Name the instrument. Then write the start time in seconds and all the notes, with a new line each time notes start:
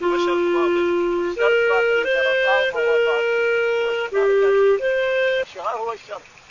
clarinet
0.00 F4
1.36 A#4
2.04 C5
2.73 A#4
4.11 G4
4.79 C5